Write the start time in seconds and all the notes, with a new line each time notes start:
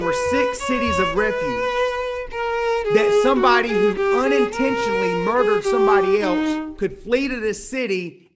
0.00 B4
0.59 C#5
1.15 B4
2.31 A#4
2.84 G#4
3.35 F#4
3.67 G#4
3.96 G4
4.23 G#4
4.51 A#4
5.37 G#4
5.64 G4
6.20 D#4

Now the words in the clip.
were six cities of refuge that somebody who unintentionally murdered somebody else could flee to the city